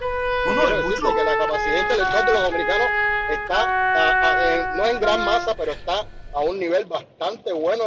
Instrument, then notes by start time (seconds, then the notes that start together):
oboe
0.00 B4
1.02 A4
1.52 G#4
1.98 F#4
2.50 G#4
3.50 F#4
5.00 F4